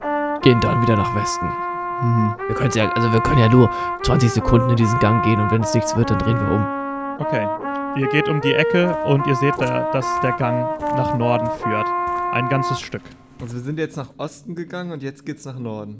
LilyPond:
\new Staff \with { instrumentName = "trombone" } { \time 4/4 \tempo 4 = 150 d'4 f'2.~ | f'2 g'4 f'4~ | f'2 g'4 c'4 | f'2 dis'4 cis'4~ |
cis'2 dis'4 cis'4 | gis'4 ais'4 dis'4 f'4 | dis'4 f'4 dis'4 d'4 | dis'4 f'2. | }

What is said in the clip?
gehen dann wieder nach Westen. Mhm. Wir können ja, also wir können ja nur 20 Sekunden in diesen Gang gehen und wenn es nichts wird, dann drehen wir um. Okay. Ihr geht um die Ecke und ihr seht, da, dass der Gang nach Norden führt. Ein ganzes Stück. Also wir sind jetzt nach Osten gegangen und jetzt geht's nach Norden.